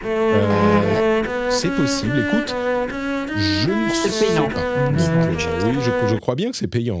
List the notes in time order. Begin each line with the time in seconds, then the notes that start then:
0.03 A3
0.43 G#3
0.83 A3
1.25 B3
1.62 C#4
2.06 D4
2.47 B3
2.90 C#4
3.28 D#4
3.68 E4
4.09 A3
4.52 B3
4.94 E3
5.33 A#3
5.74 B3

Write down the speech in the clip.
Euh, euh... C'est possible. Écoute, je ne sais payant, pas. Donc, euh, oui, je, je, crois bien que c'est payant.